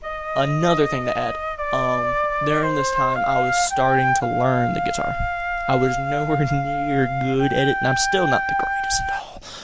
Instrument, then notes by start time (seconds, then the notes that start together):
flute
0.01 D#5
1.57 D5
2.62 C5
3.15 F5
3.70 G5
4.21 F5
7.37 G5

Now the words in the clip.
another thing to add. Um, during this time, I was starting to learn the guitar. I was nowhere near good at it, and I'm still not the greatest at all.